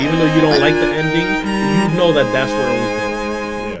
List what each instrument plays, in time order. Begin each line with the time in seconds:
0.00 cello C4, viola D#4, violin D#5 G#5
0.49 cello D4, viola F4, violin A#4
0.95 viola D#4, cello D#4, violin G5
1.43 cello G3, violin A#5
1.88 cello G#3, violin C5 G#5